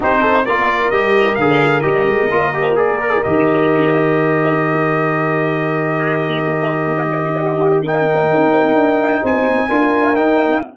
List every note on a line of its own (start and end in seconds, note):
0.00 0.48 C4
0.00 0.46 D#4
0.00 0.19 G4
0.00 0.45 C5
0.20 0.43 A4
0.45 0.91 A#3
0.45 0.92 F4
0.45 7.38 A#4
0.45 0.90 D5
0.90 1.37 G3
0.90 1.38 G4
0.90 1.35 D#5
1.35 1.84 D3
1.35 1.82 G#4
1.35 1.81 F5
1.81 2.07 G3
1.81 2.28 G4
1.81 2.73 D#5
2.07 2.29 G#3
2.29 3.22 A#3
2.29 2.53 F4
2.53 2.75 G4
2.75 2.98 G#4
2.75 3.23 D5
3.00 3.10 A#4
3.10 3.21 G#4
3.23 8.29 D#3
3.23 7.86 G4
3.23 7.85 D#5
7.40 7.84 G4
7.84 9.69 D#4
7.84 9.22 A#4
7.84 9.25 G5
8.29 8.74 D#4
8.74 9.20 D4
9.22 9.69 C4
9.22 9.68 C5
9.22 10.15 G#5
9.68 10.15 D4
9.68 10.15 F4
9.68 10.61 A#4
10.15 10.61 D#4
10.15 10.62 D#4
10.15 10.61 G5